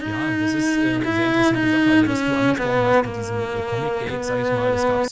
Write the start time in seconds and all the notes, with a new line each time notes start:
0.00 D#4
1.04 E4
1.54 D#4
2.05 C#4
2.57 B3
3.04 A#3
4.09 B3